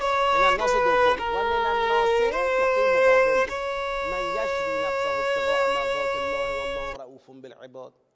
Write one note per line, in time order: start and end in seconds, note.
0.00 0.58 C#5
0.59 1.16 B4
1.18 2.31 A#4
2.31 3.47 C5
3.48 6.94 C#5